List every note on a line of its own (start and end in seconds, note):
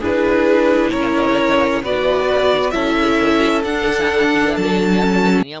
0.00 0.91 D4
0.00 1.84 E4
0.00 0.91 G#4
0.00 0.91 B4
0.91 1.82 C#4
0.91 1.82 A#4
0.91 1.82 C#5
1.82 2.73 B3
1.82 2.71 F#4
1.82 2.73 B4
1.82 2.70 D5
2.70 3.63 C#4
2.70 3.62 E4
2.70 5.43 A4
2.70 3.61 E5
3.63 4.54 D4
3.63 5.00 D4
3.63 4.55 F#5
4.56 5.43 F#3
4.56 5.43 A5
5.00 5.43 C#4